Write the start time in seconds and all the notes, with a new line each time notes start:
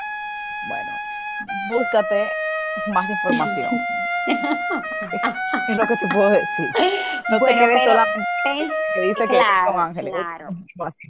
0.00 G#5
1.47 G5
1.71 F5
1.97 D#5
2.92 G#5
3.40 F5
4.82 D#5
5.09 F5
5.33 F#5
5.79 G#5
6.73 F#5
7.23 F5
7.71 D#5
8.18 F5
8.59 F#5
8.69 D#5
9.14 C#5